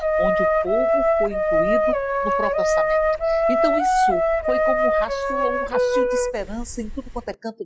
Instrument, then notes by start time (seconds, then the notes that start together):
flute
0.00 D#5
0.65 E5
1.30 D#5
1.93 C#5
2.53 D#5
3.19 E5
3.79 F#5
4.10 E5
4.42 D#5
5.06 C#5
5.71 B4